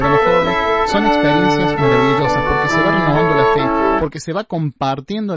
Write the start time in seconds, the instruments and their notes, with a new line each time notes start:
0.00 tuba A3, trombone A4, flute C#5, oboe E5
0.20 tuba B3, flute B4
0.43 tuba C#4, trombone E4, flute A4
0.65 tuba A3
0.88 trombone D4, tuba D4, oboe F#5
1.33 tuba D3
1.76 tuba A3, trombone C#4, oboe E5
2.23 tuba B3, trombone D4, oboe D5
2.45 trombone F#4
2.68 tuba E3, trombone E4, flute G#4
3.13 tuba A3, flute A4, oboe C#5
3.57 trombone C#4, flute E4, oboe A4
3.79 tuba G3